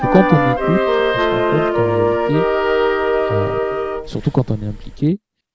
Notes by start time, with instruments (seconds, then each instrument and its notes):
0.00 bassoon B3, clarinet D4, oboe D5, flute G5
0.29 flute F5
0.56 bassoon C4, clarinet G4, oboe C5, flute D#5
0.86 bassoon A#3
1.14 bassoon A3, clarinet F4
1.72 bassoon A#3, oboe A#4, flute D5
2.30 bassoon D#3, clarinet G4, flute D#5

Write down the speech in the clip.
que quand on écoute, on se rend compte qu'en réalité, euh, surtout quand on est impliqué,